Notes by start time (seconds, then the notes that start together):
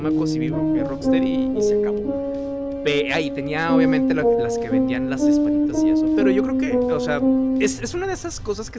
0.00 D#3
0.52 D#4
0.77 C#4
1.03 C4
1.54 G#3
2.04 C#4
3.68 C4
4.21 A#3
4.70 C4
5.18 D4
5.73 D#4
6.19 C4
6.70 B3
7.20 C4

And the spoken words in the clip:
me acuerdo si vivo, que Rocksteady y, se acabó. ahí tenía obviamente las que vendían las espaditas y eso. Pero yo creo que, o sea, es, es una de esas cosas que